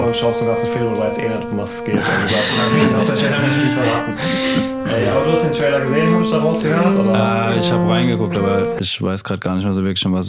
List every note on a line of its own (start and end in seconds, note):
0.00 2.50 A#3
2.50 3.34 A3
3.35 4.17 D4
4.17 5.00 C4
5.05 5.84 A#3
5.84 6.67 A3
6.68 7.51 G3
7.52 8.35 F3
8.36 8.78 A#3